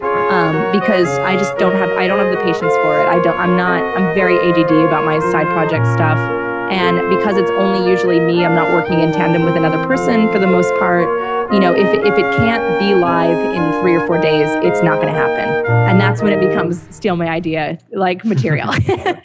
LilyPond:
<<
  \new Staff \with { instrumentName = "trumpet" } { \time 4/4 \tempo 4 = 115 cis''4. dis''8 f''4 dis''4~ | dis''4 f''4 cis''4 dis''4~ | dis''4 cis''4 c''4 ais'4~ | ais'4 c''4 cis''4 d''8 dis''8 |
f''4 g''2 f''4~ | f''4 cis''4 dis''4 f''4 | g''4 gis''2 g''4 | f''8 g''16 gis''16 g''4 f''4 dis''4 | }
  \new Staff \with { instrumentName = "horn" } { \time 4/4 gis'4 ais'8 c''8 cis''2 | c''8 ais'8 c''4. ais'8 a'8 ais'8 | c''4. ais'4 a'8 f'4~ | f'1 |
ais'2. a'4 | c''4 ais'4 gis'2 | ais'4 gis'4 ais'2 | c''4 ais'4. gis'8 g'4 | }
  \new Staff \with { instrumentName = "trombone" } { \time 4/4 f'4 fis'4 gis'4 ais'4 | gis'8 fis'8 f'2 fis'4 | f'2~ f'8. dis'16 cis'4~ | cis'4 c'4 ais2 |
d'4 dis'8 d'8 c'2 | f'4. fis'8 f'8 dis'8 cis'4~ | cis'4 dis'4 f'4 dis'4~ | dis'2 d'4 ais4 | }
  \new Staff \with { instrumentName = "tuba" } { \time 4/4 cis'4 fis4 cis4 fis4 | gis4 a4 ais8 cis'8 c'8 ais8 | a8 f8 ais4 f4 ais,4 | ais4 a4 ais2~ |
ais4 dis4 e4 f4 | a4 ais4 c'4 cis'4 | ais4 c'4 d'4 dis'4 | gis4 ais4 ais,4 dis4 | }
>>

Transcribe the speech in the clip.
Right. Um, because I just don't have, I don't have the patience for it. I don't, I'm not, I'm very ADD about my side project stuff. And because it's only usually me, I'm not working in tandem with another person for the most part. You know, if if it can't be live in three or four days, it's not going to happen. And that's when it becomes steal my idea like material.